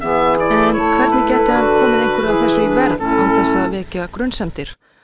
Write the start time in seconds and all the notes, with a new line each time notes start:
0.00 E3 B3 G#4 E5
0.37 E4 D5
0.73 A3 A4 C#5
1.10 B4
1.44 D3
1.51 F#4
2.21 E3 G#4
2.28 E4
2.60 D4
2.98 A2 C#4 E4 A4